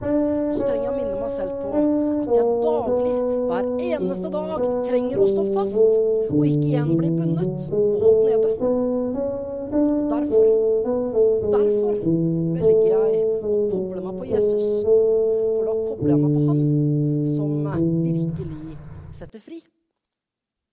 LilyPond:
\new Staff \with { instrumentName = "tuba" } { \time 4/4 \tempo 4 = 105 d'4 cis'2 d'4 | ais4 b2 fis4 | b4 g4 a4 d4 | e4 fis8 gis8 a4 b4 |
cis'4 d'4 a4 b8 a8 | gis4 e4 a4. gis8 | fis4 gis4 a2 | d2. e4 | }